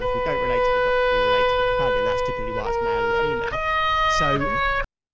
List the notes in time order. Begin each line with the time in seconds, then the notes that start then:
0.00 B4
2.64 A#4
3.51 D#5
4.39 C#5